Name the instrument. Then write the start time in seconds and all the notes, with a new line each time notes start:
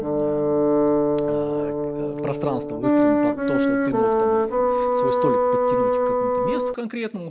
bassoon
0.00 D3
2.81 D4
3.35 C#4
3.91 A3
4.49 B3